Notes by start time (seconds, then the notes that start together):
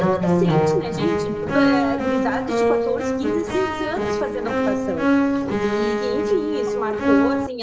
0.00 F#3
0.23 F3
0.49 D#3
0.98 G#3
1.48 C#4
1.99 C4
2.48 A#3
2.98 C4
3.23 G#3
3.50 D#4
3.96 G#3
4.48 C4
4.97 C#4
5.49 G#3
6.99 C#4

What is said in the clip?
adolescente, né, gente, tudo é gurizada de 14, 15, 16 anos fazendo ocupação. E, enfim, isso marcou, assim,